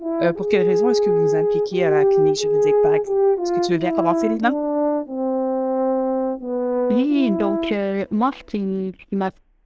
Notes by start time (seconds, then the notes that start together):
0.00 E4
0.35 G#4
1.71 G4
2.37 G#4
3.05 G4
3.37 F4
3.71 E4
4.40 D4
5.06 C4
6.40 B3
7.09 E4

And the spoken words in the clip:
euh, pour quelles raisons est-ce que vous vous impliquez à la clinique juridique, par exemple? Est-ce que tu veux bien commencer, Lina? Oui, donc euh, moi, ce qui, m'a